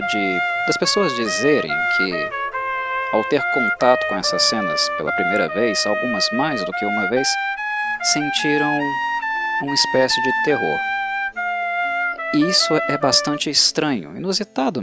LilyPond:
\new Staff \with { instrumentName = "trumpet" } { \time 4/4 \tempo 4 = 143 f''2 cis''4 dis''4 | f''4 dis''8 cis''8 c''2 | f''4 dis''4 d''2 | f''4 dis''2. |
f''4 g''4 gis''4 f''8 g''8 | gis''4 ais''4 a''4 ais''4 | a''4 g''2 f''4~ | f''4 e''8 d''8 e''4 d''4 | }